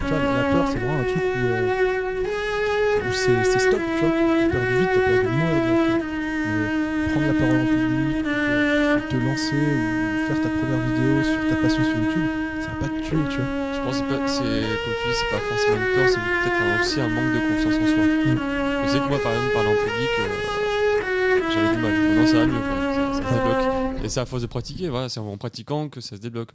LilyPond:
\new Staff \with { instrumentName = "cello" } { \time 4/4 \tempo 4 = 80 cis'4 fis'2 gis'4 | fis'4 e'4 fis'4 e'4 | dis'2. d'4 | dis'1~ |
dis'4. cis'2 ais'8~ | ais'8 gis'8 fis'8 f'4 dis'4.~ | dis'8 cis'4 gis'4 ais'8 gis'4 | fis'8 e'8 dis'4 cis'4 c'4 | }